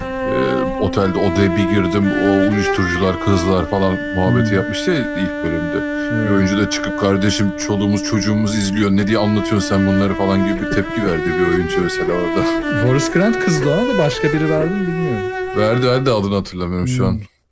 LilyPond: \new Staff \with { instrumentName = "cello" } { \time 4/4 \tempo 4 = 119 c'2 e'2 | d'4 g'8 f'8 e'4 d'4~ | d'1~ | d'1~ |
d'2 e'4 d'4 | e'4 d'8 e'8 fis'4 g'8 fis'8 | e'4 d'8 e'8 fis'4 b'4 | a'8 g'8 fis'2. | }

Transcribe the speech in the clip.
e, otelde odaya bir girdim o uyuşturucular kızlar falan muhabbeti Hmm. yapmıştı ya ilk bölümde. Bir Evet. oyuncu da çıkıp kardeşim çoluğumuz çocuğumuz izliyor ne diye anlatıyorsun sen bunları falan gibi bir tepki verdi bir oyuncu mesela orada. Horace Grant kızdı ona da başka biri verdi mi bilmiyorum. verdi verdi adını hatırlamıyorum şu an. Hmm.